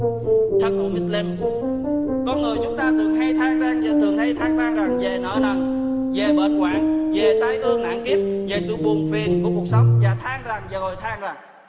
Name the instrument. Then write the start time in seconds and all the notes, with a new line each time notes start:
tuba
0.00 A#3
0.24 A3
0.50 G3
0.91 F3
1.40 A#3
1.61 C4
1.83 D4
2.07 C4
2.31 D4
2.55 A#3
2.77 D#4
3.88 D4
4.39 D#4
4.85 B3
5.34 C4
6.24 D4
6.72 D#4
7.18 A3
7.63 A#3
8.07 G3
8.54 F3
8.75 D#3
9.25 F3
9.69 A#2